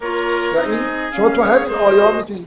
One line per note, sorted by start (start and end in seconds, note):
0.00 0.55 A#3
0.00 0.56 F4
0.00 0.68 A#4
0.00 0.56 C#5
0.55 1.11 C4
0.55 1.12 D#4
0.55 1.11 D#5
0.68 1.38 G#4
1.11 1.69 C#4
1.11 1.40 C#4
1.11 1.67 F5
1.39 1.94 G#4
1.39 1.67 C#5
1.67 2.24 G#3
1.67 2.23 C5
1.67 2.24 D#5
1.94 2.22 F#4